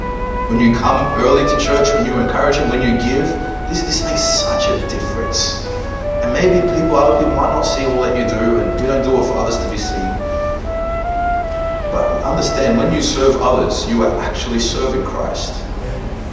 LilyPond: \new Staff \with { instrumentName = "flute" } { \time 4/4 \tempo 4 = 147 b'2 cis''4 d''4 | e''4 fis''2.~ | fis''4.~ fis''16 e''4 d''4 cis''16~ | cis''4.~ cis''16 b'8 cis''8 d''4 e''16~ |
e''1~ | e''1 | fis''4 d''4 e''4 f''4 | e''4 d''4 e''2 | }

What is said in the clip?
When you come early to church, when you encourage it, when you give, this, this makes such a difference. And maybe people, other people might not see all that you do, and we don't do it for others to be seen. But understand, when you serve others, you are actually serving Christ.